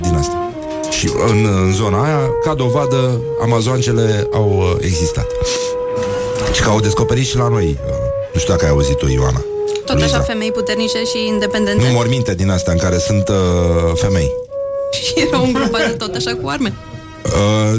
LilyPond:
\new Staff \with { instrumentName = "horn" } { \time 4/4 \tempo 4 = 116 f'4 dis'4 gis'4 fis'8 gis'8 | ais'4 b'4 ais'4 gis'4~ | gis'4. ais'8 b'2~ | b'4 a'4 gis'4 cis''4 |
b'4. a'8 gis'4 cis''4 | b'1 | cis''2 b'2 | cis''4 b'4 ais'4 fis'4 | }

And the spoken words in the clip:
din astea. Și în, în zona aia, ca dovadă, amazoancele au uh, existat. Și că au descoperit și la noi. Uh, nu știu dacă ai auzit-o, Ioana. Tot Luiza. așa femei puternice și independente. Nu morminte din astea în care sunt uh, femei. Și erau îngrupate tot așa cu arme. Uh,